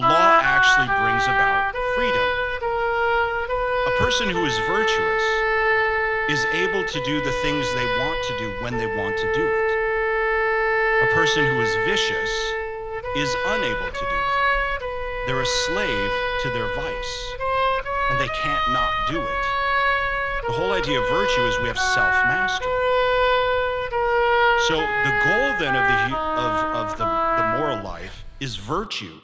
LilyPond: \new Staff \with { instrumentName = "oboe" } { \time 4/4 \tempo 4 = 69 e'8 fis'8 g'4 b'4 ais'4 | b'4 a'2. | b'2 a'2~ | a'2. b'4 |
cis''4 b'2. | c''8 cis''8 dis''4 cis''4. ais'8 | b'4 fis'4 b'4. ais'8~ | ais'8 gis'4 g'8 dis'4 e'4 | }